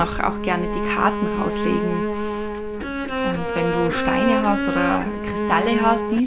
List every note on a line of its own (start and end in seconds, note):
0.00 2.80 G#3
2.82 3.08 C#4
3.08 3.34 C4
3.34 3.90 A#3
3.93 4.44 C4
4.44 5.00 C#4
5.03 6.15 G#3